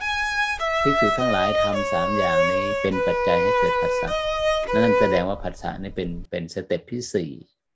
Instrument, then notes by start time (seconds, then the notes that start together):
violin
0.00 G#5
0.59 E5
1.17 D#5
1.73 C#5
2.91 B4
4.07 D#5
4.67 B4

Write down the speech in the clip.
ภิกษุทั้งหลายธรรมสามอย่างนี้เป็นปัจจัยให้เกิดผัสสะ นั่นแสดงว่าผัสสะนี่เป็นเป็น step ที่สี่